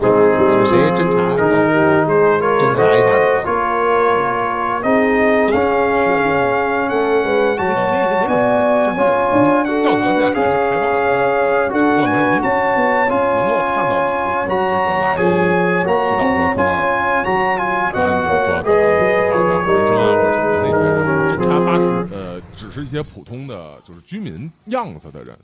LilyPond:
<<
  \new Staff \with { instrumentName = "trumpet" } { \time 4/4 \tempo 4 = 87 gis'2 ais'4 c''8 cis''8 | dis''4 cis''2 dis''4 | f''2 fis''4 a''4 | gis''2 fis''4 f''4~ |
f''4 fis''8 gis''8 a''4 gis''4~ | gis''4 ais''4 gis''4 ais''4 | gis''4 ais''8 gis''8 fis''4 dis''4 | cis''4 b'4 ais'4 gis'4 | }
  \new Staff \with { instrumentName = "horn" } { \time 4/4 dis'4 f'8 gis'4 g'8 gis'8 ais'8 | c''4 ais'2 gis'4~ | gis'2 a'8 b'8 cis''4 | d''4 cis''4 a'8 b'8 cis''4~ |
cis''4 a'8 b'8 cis''2~ | cis''1~ | cis''2 dis''8 cis''8 b'4~ | b'8 ais'4 gis'4 g'8 f'4 | }
  \new Staff \with { instrumentName = "trombone" } { \time 4/4 c'2 dis'4. f'8 | fis'4 f'2 dis'4 | cis'2. fis'4~ | fis'4 f'4 fis'4 gis'4~ |
gis'4 fis'2 f'4~ | f'4 fis'4 gis'4 fis'4 | f'4 fis'8 f'8 fis'4 gis'4~ | gis'8 dis'2 cis'8 c'4 | }
  \new Staff \with { instrumentName = "tuba" } { \time 4/4 gis8 g8 f4 dis4 gis4 | a4 ais2 c'4 | cis'2 a8 gis8 fis4 | b4 cis'8 d'4. cis'4~ |
cis'4 d'4 cis'8 b8 cis'4~ | cis'4 fis4 f4 ais8 c'8 | cis'4 fis4 b8 ais8 gis8 fis8 | f8 g8 gis4 dis4 f4 | }
>>